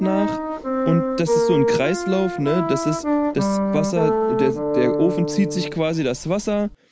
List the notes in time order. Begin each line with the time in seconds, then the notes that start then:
0.00 D#4
0.63 C4
1.26 A#3
1.80 F4
2.44 E4
3.02 D4
3.36 G3
3.94 A3
4.53 D3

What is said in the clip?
nach. Und das ist so ein Kreislauf, ne? Das ist das Wasser, der, der Ofen zieht sich quasi das Wasser,